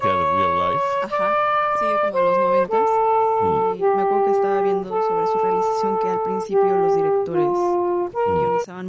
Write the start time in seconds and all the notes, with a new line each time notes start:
0.00 C#5
1.09 D5
2.12 C5
2.68 A4
3.76 G4
4.89 A4
6.48 G4
7.28 F4
8.13 A#4